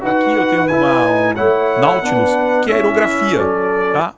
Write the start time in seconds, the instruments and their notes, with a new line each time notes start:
0.00 tuba D#4, trombone F#4, horn B4, trumpet F#5
0.67 tuba E4, trombone E4, trumpet G#5
1.01 trombone D#4
1.35 tuba A3, trombone E4, horn C#5, trumpet F#5
2.01 tuba B3, trombone D4, horn B4
2.68 tuba C#4, trombone C#4, horn E4, trumpet E5
3.33 tuba F#3, horn A4, trumpet D5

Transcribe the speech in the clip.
Aqui eu tenho uma, um Nautilus, que é aerografia. Tá?